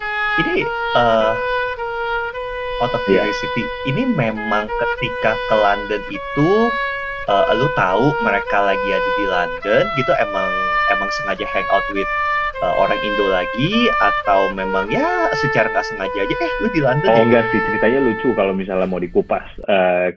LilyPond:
\new Staff \with { instrumentName = "oboe" } { \time 4/4 \tempo 4 = 103 gis'4 ais'4 b'4 ais'4 | b'2.~ b'8 gis'8 | ais'8 b'2 cis''4.~ | cis''8 b'4 ais'4 b'4.~ |
b'8 e''4 d''2 cis''8~ | cis''8 d''4 c''2 d''8~ | d''8 c''8 ais'8 a'2 b'8~ | b'4 a'2. | }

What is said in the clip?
Ini uh, out of iya. curiosity, yeah. ini memang ketika ke London itu uh, lu tahu mereka lagi ada di London gitu emang emang sengaja hang out with uh, orang Indo lagi atau memang ya secara nggak sengaja aja eh lu di London oh ya? enggak sih ceritanya lucu kalau misalnya mau dikupas uh,